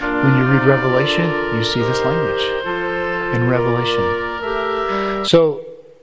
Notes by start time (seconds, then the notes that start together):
0.00 A#2 D4 F4 D5
0.44 C3 D#4
0.85 D3 F4 A#4
1.75 D#3 G4 C5
2.63 F3 F4 A4
3.52 A#3 A#4 D5
4.40 A3 G4 E5
4.88 G3